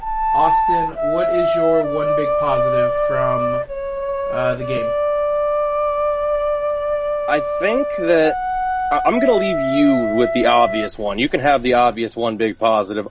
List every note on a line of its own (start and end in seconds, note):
0.00 0.91 A5
0.95 1.83 E5
1.83 3.64 D5
3.67 4.57 C#5
4.58 8.19 D5
8.19 9.10 F#5
9.10 10.91 E5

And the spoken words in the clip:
Auston, what is your one big positive from uh, the game? I think that I'm going to leave you with the obvious one. You can have the obvious one big positive.